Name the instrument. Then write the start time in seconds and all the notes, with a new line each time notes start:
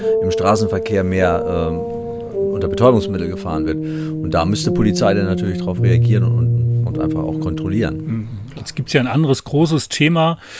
tuba
0.00 A3
1.17 A#3
2.32 G3
3.48 D#3
4.63 F3
5.76 A#2
6.90 D#3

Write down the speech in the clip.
im Straßenverkehr mehr ähm, unter Betäubungsmittel gefahren wird? Und da müsste Polizei dann natürlich darauf reagieren und, und einfach auch kontrollieren. Mhm. Jetzt gibt es ja ein anderes großes Thema,